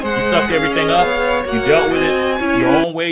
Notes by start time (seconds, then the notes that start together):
0.00 G#3 G#4 C5 F#5
0.49 C#4 C#5 F5
0.72 D#5
0.95 B3 F5
1.44 A#3 F#4 F#5
1.90 C4 D#5 G#5
2.39 C#4 E4 C#5
2.63 B4